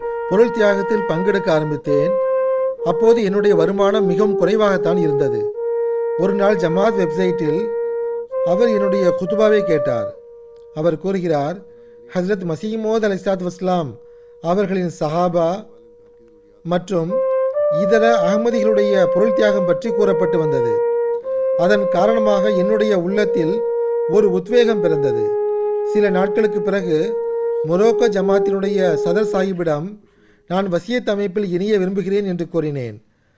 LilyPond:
\new Staff \with { instrumentName = "horn" } { \time 4/4 \tempo 4 = 65 ais'2 c''4 ais'8 gis'8 | g'4 gis'4 ais'2~ | ais'4 c''4 d''4 ais'4~ | ais'1~ |
ais'2~ ais'8 c''8 d''4 | c''4. ais'4. c''4~ | c''4 ais'4. gis'4.~ | gis'4 ais'4 gis'8 g'8 gis'4 | }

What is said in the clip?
பொருள் தியாகத்தில் பங்கெடுக்க ஆரம்பித்தேன். அப்போது என்னுடைய வருமானம் மிகவும் குறைவாகத்தான் இருந்தது. ஒரு நாள் ஜமாத் வெப்சைட்டில் அவர் என்னுடைய குத்துபாவை கேட்டார். அவர் கூறுகிறார் ஹஸ்ரத் மசீமோத் அலிஸ்லாத் வஸ்லாம் அவர்களின் சஹாபா மற்றும் இதர அகமதிகளுடைய பொருள் தியாகம் பற்றி கூறப்பட்டு வந்தது. அதன் காரணமாக என்னுடைய உள்ளத்தில் ஒரு உத்வேகம் பிறந்தது. சில நாட்களுக்கு பிறகு மொரோக்கோ ஜமாத்தினுடைய சதர் சாஹிப்பிடம் நான் வசியத் அமைப்பில் இணைய விரும்புகிறேன் என்று கூறினேன்.